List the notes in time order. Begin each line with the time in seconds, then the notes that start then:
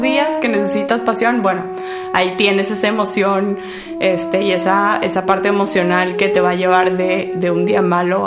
0.00 D#4
0.44 C#4
0.89 F#4
3.85 E4
5.21 F#4
5.61 D#4
6.09 G#4
6.56 F#4
6.99 E4
7.21 F#4
7.46 G#4